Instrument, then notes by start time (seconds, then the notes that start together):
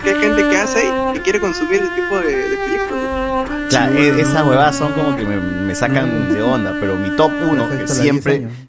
cello
0.02 D4
0.58 C4
1.17 F4
2.32 G4
2.89 C4
3.47 D4
4.60 C#4
5.20 D4